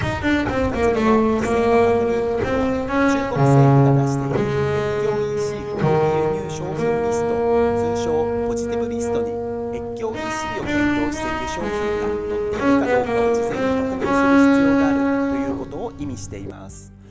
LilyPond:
\new Staff \with { instrumentName = "double bass" } { \time 4/4 \tempo 4 = 124 dis'8 d'8 c'8 ais8 a4 ais4~ | ais4 c'4 cis'4 cis4~ | cis4 gis2. | dis2 ais2~ |
ais1~ | ais4 dis'4 d'4 dis'4 | gis2 cis'8 b8 ais4 | c'4 cis'2. | }